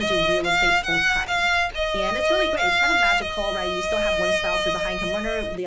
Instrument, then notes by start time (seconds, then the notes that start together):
violin
0.00 D#5
0.44 F5
0.83 F#5
1.27 F5
1.74 D#5
2.57 F5
3.21 D#5